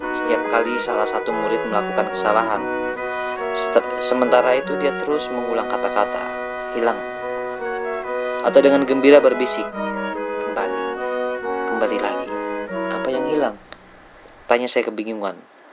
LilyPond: <<
  \new Staff \with { instrumentName = "clarinet" } { \time 4/4 \tempo 4 = 142 b'2. cis''4~ | cis''2 b'4 dis''4 | e''4 dis''4 cis''2 | dis''1~ |
dis''2 fis''8 e''8 dis''4 | cis''4 dis''4 e''4 dis''8 cis''8 | b'4 cis''4 dis''4 fis''4 | dis''4 b'4 cis''4 b'4 | }
  \new Staff \with { instrumentName = "trumpet" } { \time 4/4 fis'4 gis'8 ais'8 b'2~ | b'4 ais'4 fis'4 b'4 | cis''4 b'2 ais'4 | b'1~ |
b'2 cis''4 b'4 | ais'4 b'2 ais'4 | gis'4 fis'2.~ | fis'4 gis'4 ais'4 fis'4 | }
  \new Staff \with { instrumentName = "saxophone" } { \time 4/4 dis'2 fis'4 gis'4 | fis'4. e'8 dis'4 fis'4~ | fis'2 gis'4 fis'4~ | fis'1~ |
fis'1~ | fis'2 gis'4 dis'4~ | dis'4 cis'4 b4 cis'4 | b8 cis'8 dis'4 e'4 dis'4 | }
  \new Staff \with { instrumentName = "bassoon" } { \time 4/4 b8 ais8 gis4 dis4 e4 | fis4 fis,4 b,4 b4 | ais4 b4 e4 fis4 | b,1~ |
b,4 b4 ais4 b4 | fis4 b8 ais8 gis4 g4 | gis4 ais4 b4 ais4 | b4 gis4 fis4 b,4 | }
>>